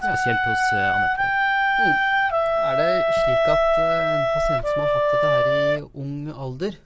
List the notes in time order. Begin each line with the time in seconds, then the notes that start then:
0.00 F#5
1.15 G5
2.30 E5
4.62 D5